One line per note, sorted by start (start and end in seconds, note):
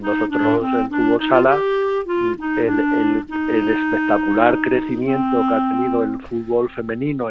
0.00 0.29 D#4
0.29 0.59 D4
0.59 0.88 C4
0.89 1.17 D4
1.17 1.30 D#4
1.30 1.45 F4
1.47 2.05 G4
2.05 2.35 F4
2.38 2.64 D#4
2.64 3.23 D4
3.28 5.03 D#4
5.03 6.22 C4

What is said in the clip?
nosotros en Fútbol Sala, el, el, el espectacular crecimiento que ha tenido el fútbol femenino